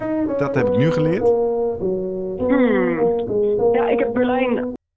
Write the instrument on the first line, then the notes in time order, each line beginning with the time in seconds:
tuba
0.00 D#4
0.27 C#4
0.58 B3
1.20 A#3
1.80 F#3
2.38 B3
2.97 A#3
3.28 G#3
3.58 A#3
4.14 B3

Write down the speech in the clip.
dat heb ik nu geleerd. Hmm. Ja, ik heb Berlijn